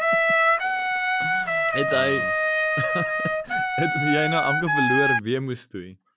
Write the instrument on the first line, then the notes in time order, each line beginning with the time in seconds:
trumpet
0.00 E5
0.59 F#5
1.46 E5
1.72 D#5
3.49 F#5
4.65 G#5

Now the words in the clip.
Het hy het jy nou amper verloor weer moes toe